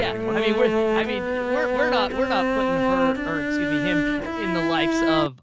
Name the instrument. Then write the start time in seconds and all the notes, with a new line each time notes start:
cello
0.00 A3
1.04 B3
2.11 C4
3.15 D4
4.25 E4